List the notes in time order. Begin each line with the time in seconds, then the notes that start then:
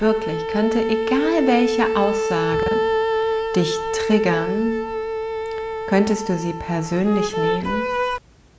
0.00 A4
7.02 G#4
7.32 A4
7.64 B4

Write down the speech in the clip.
wirklich, könnte egal welche Aussage dich triggern, könntest du sie persönlich nehmen,